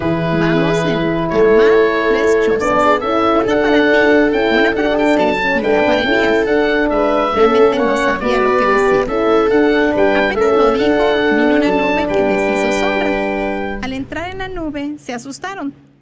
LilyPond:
<<
  \new Staff \with { instrumentName = "oboe" } { \time 4/4 \tempo 4 = 139 b'2. cis''4~ | cis''2 d''4 e''4 | fis''2 g''4 fis''8 g''8 | a''4 g''2 fis''4 |
e''2 fis''4 d''4~ | d''4 e''4 fis''4 g''4 | e''4 fis''2 a''4 | g''1 | }
  \new Staff \with { instrumentName = "viola" } { \time 4/4 gis'2. a'4~ | a'2~ a'8 gis'8 a'4~ | a'1~ | a'4 b'4 a'2 |
b'4 a'4 cis''4 b'4~ | b'4 a'2 b'4 | a'1 | b'1 | }
  \new Staff \with { instrumentName = "horn" } { \time 4/4 e'1~ | e'2 d'4 e'4 | d'2 e'4 d'4~ | d'8 cis'8 d'4 e'4 d'4~ |
d'4 cis'2 fis'4 | g'4 e'4 d'2 | cis'4 d'2.~ | d'1 | }
  \new Staff \with { instrumentName = "tuba" } { \time 4/4 e2. a4~ | a2 b4 cis'4 | d'2 cis'4 d'4 | fis4 a8 b8 cis'4 d'4 |
gis4 a4 ais4 b4~ | b4 cis'4 d'4 g4 | a4 d'2 fis4 | g1 | }
>>